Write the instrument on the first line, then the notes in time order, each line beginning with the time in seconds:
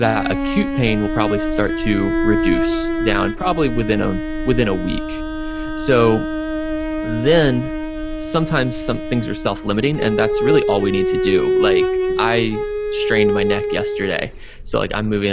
viola
0.00 C#4
0.85 D#4
1.67 E4
3.38 D#4
9.94 G#4
10.79 F#4
12.50 G#4